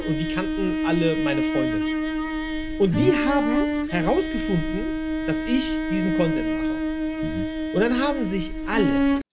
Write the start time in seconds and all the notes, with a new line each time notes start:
0.00 D#4
2.93 D4
3.88 D#4
8.73 C#4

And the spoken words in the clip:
und die kannten alle meine Freundin. Und die haben herausgefunden, dass ich diesen Content mache. Mhm. Und dann haben sich alle,